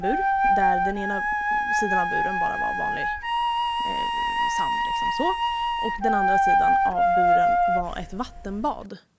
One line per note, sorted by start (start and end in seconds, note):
0.00 0.92 G5
0.92 3.22 G#5
3.22 5.99 A#5
6.00 6.92 G5
6.93 7.85 F5